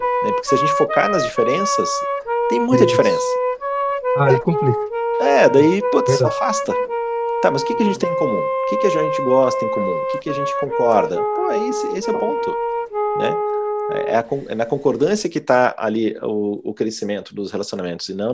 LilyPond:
\new Staff \with { instrumentName = "saxophone" } { \time 4/4 \tempo 4 = 135 b'4 cis''4 dis''4 cis''4~ | cis''4 ais'4 b'2 | cis''4 b'8 ais'8 gis'4 ais'4~ | ais'4 b'4 cis''4 b'8 ais'8~ |
ais'2 c''2~ | c''2. cis''4 | ais'4 gis'2 ais'4~ | ais'4 gis'2. | }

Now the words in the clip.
né? Porque se a gente focar nas diferenças, tem muita Isso. diferença. Aí complica. É, daí, putz, afasta. Tá, mas o que, que a gente tem em comum? O que, que a gente gosta em comum? O que, que a gente concorda? Pô, é esse, esse é o ponto, né? É, a, é na concordância que está ali o, o, crescimento dos relacionamentos e não